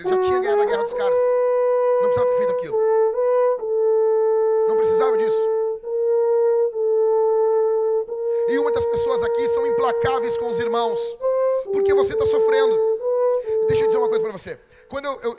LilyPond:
\new Staff \with { instrumentName = "horn" } { \time 4/4 \tempo 4 = 134 fis'4 gis'8 ais'8 b'2~ | b'2 a'4 b'4 | a'1~ | a'4 ais'2 a'4~ |
a'2 ais'2~ | ais'1~ | ais'4 c''4 g'4 a'4~ | a'4 b'4 a'2 | }